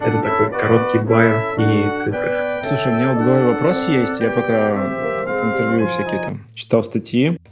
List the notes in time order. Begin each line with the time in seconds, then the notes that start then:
0.00 D4 A4 F#5
0.23 C#4 E4 E5
0.50 B3 F#4 B4 D5
1.05 C#4 E4 A4 E5
1.55 D4 F#4 F#5
2.11 B3 B4 D5 G5
2.62 C#4 A4 E5
3.15 D4 D5 F#5
3.68 C4
4.19 B3 G4 G5
4.73 C4 C5 E5
5.01 A#3
5.26 G#3 C4 F5
5.51 G3
5.78 F3 F4 G#5
6.05 D#4